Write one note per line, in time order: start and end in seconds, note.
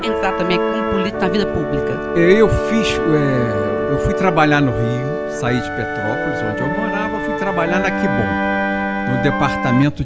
0.00 1.10 A3
0.00 5.46 A3
0.00 1.09 E4
0.00 1.12 C#5
1.12 6.01 D3
1.12 5.46 F#4
1.12 5.44 D5
5.44 9.83 D4
5.44 7.64 A4
5.44 6.53 F#5
6.01 6.56 E3
6.56 7.10 F#3
6.56 7.66 A5
7.11 7.66 D3
7.64 9.83 G3
7.64 9.27 B4
7.64 9.83 G5
9.30 9.83 C5